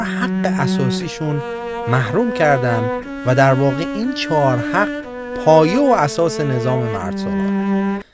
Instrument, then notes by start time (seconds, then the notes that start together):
cello
0.00 F#3
1.02 A#3
2.03 B3
3.03 C#4
4.03 D4
5.03 B3
6.00 A3
7.00 G3